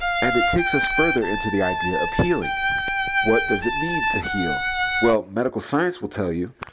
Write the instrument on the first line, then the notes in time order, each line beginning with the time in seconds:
violin
0.00 F5
0.57 G5
1.21 A5
2.41 G5
3.61 A5
4.23 F#5